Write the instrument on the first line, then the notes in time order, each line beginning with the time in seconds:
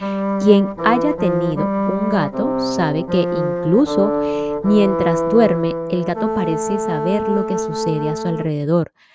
bassoon
0.00 G3
0.77 E3
1.17 F3
1.55 G3
2.31 C3
3.06 F3
3.84 D3
4.62 E3
6.14 A3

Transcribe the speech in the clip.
Quien haya tenido un gato sabe que incluso mientras duerme, el gato parece saber lo que sucede a su alrededor,